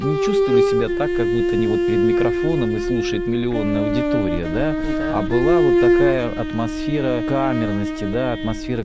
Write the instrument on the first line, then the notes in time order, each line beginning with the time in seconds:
viola
0.00 G4
0.86 F4
3.52 D4
4.43 D#4
5.29 F4
6.17 D#4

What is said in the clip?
не чувствовали себя так, как будто они вот перед микрофоном и слушает миллионная аудитория, да? Да. А была вот такая атмосфера камерности, да, атмосфера,